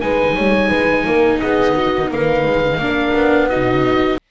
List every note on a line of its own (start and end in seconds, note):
0.00 0.36 G#3
0.00 2.79 D#4
0.00 0.35 B4
0.00 1.39 G#5
0.35 0.71 G3
0.35 0.68 C#5
0.68 1.05 G#3
0.68 1.03 B4
1.05 1.40 A#3
1.05 1.41 A#4
1.39 2.10 B3
1.39 1.74 G#4
1.39 2.09 D#5
1.74 2.09 F#4
2.09 2.45 A#3
2.09 2.79 B4
2.09 3.49 F5
2.45 2.77 G#3
2.77 3.12 A#3
2.77 3.50 D4
2.77 3.49 A#4
3.13 4.17 B3
3.49 4.18 D#4
3.49 4.18 F#4
3.49 4.18 D#5